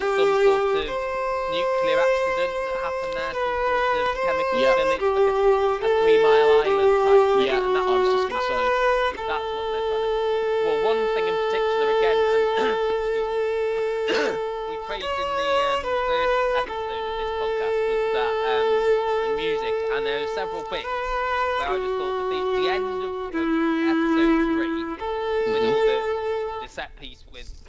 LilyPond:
\new Staff \with { instrumentName = "violin" } { \time 4/4 \tempo 4 = 72 g'4 c''2. | b'4 c''4 g'4 a'4 | g'4 fis'4 b'4 a'4~ | a'1~ |
a'2 cis''4 b'4 | a'1~ | a'4 b'4 fis'2 | e'2 a'2 | }